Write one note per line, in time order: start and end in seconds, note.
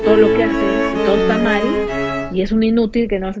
0.00 0.48 A2
0.00 1.62 C#4
0.00 0.94 E4
0.00 0.46 A4
0.51 0.93 A3
0.51 0.94 C#5
0.93 1.16 G#3
0.93 1.39 A4
0.93 1.87 D#5
1.16 1.39 F#3
1.39 1.86 G#3
1.39 2.31 G#4
1.63 1.86 C4
1.86 2.32 C#3
1.86 2.34 C#4
1.86 2.33 E5